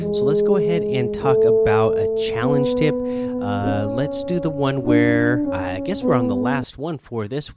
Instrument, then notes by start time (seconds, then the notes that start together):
tuba
0.00 G#3
1.21 A3
2.42 B3
3.64 C#4
4.85 D4
5.44 C#4
6.02 B3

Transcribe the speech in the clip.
So let's go ahead and talk about a challenge tip. Uh, let's do the one where I guess we're on the last one for this